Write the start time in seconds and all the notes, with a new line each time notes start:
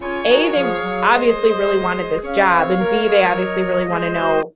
0.00 C#3 F4 C#5 G#5
0.28 D#3 F#4
0.52 F3 G#4 F5
0.82 F#3
1.10 G#3 C5 D#5
2.22 C#4 C#5 F5
2.54 C4
2.77 A#3 A#4
3.05 G#3
3.31 F#3 D#5
3.87 G#3 G#4 C5
4.16 F#4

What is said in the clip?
A, they obviously really wanted this job, and B, they obviously really want to know